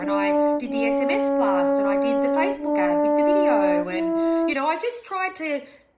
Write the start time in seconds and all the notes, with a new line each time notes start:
0.00 D4
0.63 C#4
2.57 D4
3.89 E4